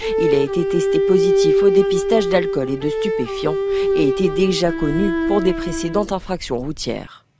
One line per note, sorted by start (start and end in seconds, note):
0.00 0.46 A4
0.46 2.80 G4
2.80 3.25 A4
3.25 4.65 G4
4.66 6.07 E4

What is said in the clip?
Il a été testé positif au dépistage d'alcool et de stupéfiants et était déjà connu pour des précédentes infractions routières.